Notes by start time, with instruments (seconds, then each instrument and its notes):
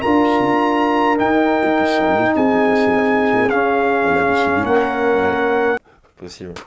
0.00 tuba D4, trombone F4, horn A#4, trumpet A#5
1.17 trombone D#4, tuba D#4, trumpet G5
2.34 tuba C4, horn G#4, trumpet G#5
3.49 tuba C#4, trombone C#4, trumpet F5
4.62 tuba A#3, horn A#4, trumpet F#5